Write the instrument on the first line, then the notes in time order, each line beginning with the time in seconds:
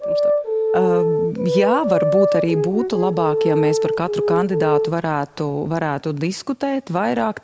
horn
0.00 D5
0.44 A4
1.36 B4
1.80 D5
2.47 G#4
2.71 F#4
2.90 G#4
3.13 A4
4.04 G#4
4.50 A4